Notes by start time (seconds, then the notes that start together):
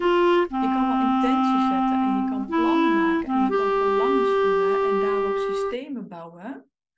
0.00 F4
0.50 C4
2.49 E4
3.24 C4
3.49 G4